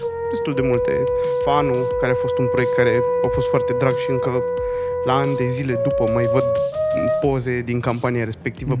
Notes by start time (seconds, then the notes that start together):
0.00 A#4
0.51 B4
5.69 C#5
6.72 D#5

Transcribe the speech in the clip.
destul de multe. Fanu, care a fost un proiect care a fost foarte drag și încă la ani de zile după mai văd poze din campania respectivă mm-hmm.